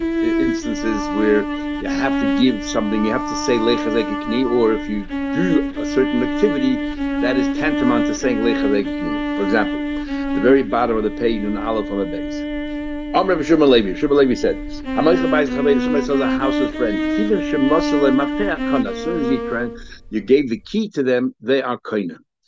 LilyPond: \new Staff \with { instrumentName = "viola" } { \time 4/4 \tempo 4 = 97 e'4 d'2 cis'4 | d'1~ | d'16 cis'4 d'2 cis'8.~ | cis'16 d'4 cis'4 d'4.~ d'16~ |
d'16 cis'4 d'2~ d'8.~ | d'1 | c'4 b4 c'8 d'8 dis'4 | d'2 c'8 ais4. | }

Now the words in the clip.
instances where you have to give something, you have to say leich chazeku kni, or if you do a certain activity, that is tantamount to saying For example, the very bottom of the page in Aleph on the base. Amr Shimon Levi. Shimon Levi said, "Somebody sells a house house's friend. As soon as you try, you gave the key to them, they are koina."